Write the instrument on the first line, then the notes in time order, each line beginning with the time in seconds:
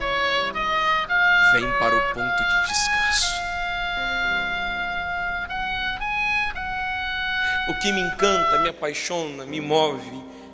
oboe
0.00 C#5
0.54 D#5
1.08 F5
1.60 C#5
2.17 F5
2.68 G#5
3.21 F5
5.48 F#5
6.00 G#5
6.55 F#5
8.18 E5